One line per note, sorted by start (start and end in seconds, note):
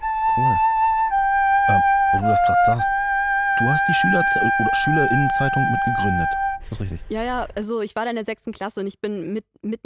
0.00 1.10 A5
1.10 2.20 G5
2.20 2.75 F5
2.77 6.62 G5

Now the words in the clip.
Cool. Ähm, wo du das gerade sagst, du hast die Schüler oder Schülerinnenzeitung mit gegründet. Ist das richtig? Ja, ja, also ich war da in der sechsten Klasse und ich bin mit, mit